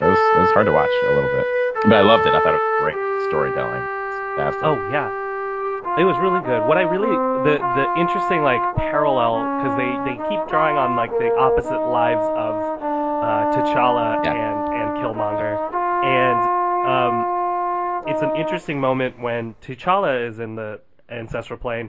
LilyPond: \new Staff \with { instrumentName = "trombone" } { \time 4/4 \tempo 4 = 103 a'4 b'2 a'4~ | a'4 g'2.~ | g'2 f'4 dis'4 | c'4 f'2 dis'4 |
cis'4. dis'8 f'4 ais4 | dis'2 d'2~ | d'2 dis'4 f'4~ | f'2. dis'4 | }